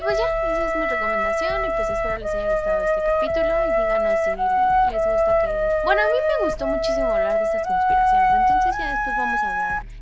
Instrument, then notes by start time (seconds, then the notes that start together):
flute
0.00 E5
2.21 D#5
3.26 E5
4.36 F#5
4.92 E5
5.46 D#5
6.58 E5
7.64 F#5
8.71 G#5